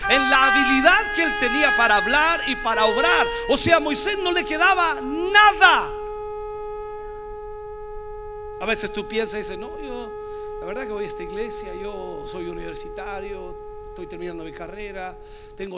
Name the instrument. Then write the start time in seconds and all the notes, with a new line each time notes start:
oboe
0.02 G4
0.89 G#4
2.71 A#4
3.55 G#4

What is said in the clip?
en la habilidad que él tenía para hablar y para obrar. O sea, a Moisés no le quedaba nada. A veces tú piensas y dices, no, yo, la verdad que voy a esta iglesia, yo soy universitario, estoy terminando mi carrera, tengo